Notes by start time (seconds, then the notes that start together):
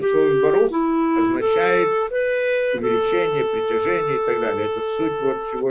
0.00 G4
0.70 E4
1.39 A4
2.10 B4
2.81 A4